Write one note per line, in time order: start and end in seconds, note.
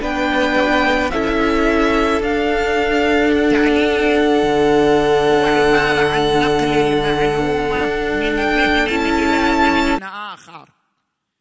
0.00 1.12 B3
0.00 1.11 D4
0.00 1.12 B4
0.00 1.10 G5
1.10 2.20 C#4
1.10 2.24 E4
1.10 9.99 A4
1.10 2.22 E5
2.20 4.42 D4
2.20 8.90 D4
2.20 3.33 F5
3.33 8.33 F#5
4.42 7.76 D3
7.77 8.88 D4
8.36 8.87 G5
8.87 9.99 C#4
8.87 9.99 E4
8.87 9.99 A5